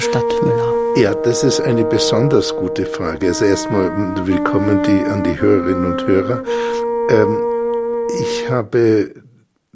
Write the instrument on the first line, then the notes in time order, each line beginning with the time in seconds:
bassoon
0.00 A#3
1.04 D#3
3.19 D#4
4.29 D4
5.37 C4
6.44 A#3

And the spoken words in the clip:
Stadtmüller. Ja, das ist eine besonders gute Frage. Also erstmal willkommen die, an die Hörerinnen und Hörer. Ähm, ich habe